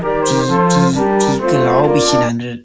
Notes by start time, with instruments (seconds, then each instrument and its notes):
0.00 cello D#3, trombone G4, saxophone A#4, flute D5
0.22 flute C5
0.47 cello F3, trombone F4, saxophone A4
0.93 cello G3, trombone D4, saxophone G4, flute A#4
1.37 cello A3, trombone C4, saxophone F4, flute C5
1.83 trombone A#3, cello A#3, flute D5
2.06 trombone D4